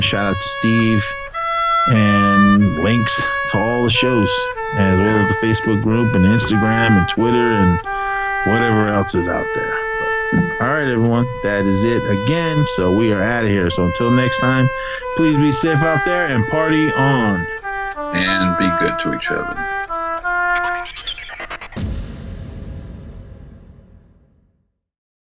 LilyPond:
\new Staff \with { instrumentName = "oboe" } { \time 4/4 \tempo 4 = 92 cis''2 e''4 d''4 | cis''2 b'4 a'4~ | a'4 b'4 g'4 a'4 | g'2 a'2~ |
a'4 b'2.~ | b'4 c''2 b'8 a'8 | g'4 a'2 g'8 d'8 | e'4. f'8 g'8 e'8 f'4 | }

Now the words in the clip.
Shout out to Steve and links to all the shows, as well as the Facebook group and Instagram and Twitter and whatever else is out there. But all right, everyone, that is it again. So we are out of here. So until next time, please be safe out there and party on. And be good to each other.